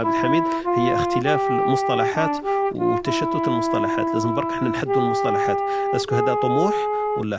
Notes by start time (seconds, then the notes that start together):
0.01 E4
0.62 F4
1.22 G4
2.12 D4
2.42 G4
2.75 F4
3.01 E4
4.83 G4
6.06 G#4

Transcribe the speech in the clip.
عبد الحميد. هي اختلاف المصطلحات وتشتت المصطلحات. لازم برك إحنا نحدوا المصطلحات. est-ce que هذا طموح ولا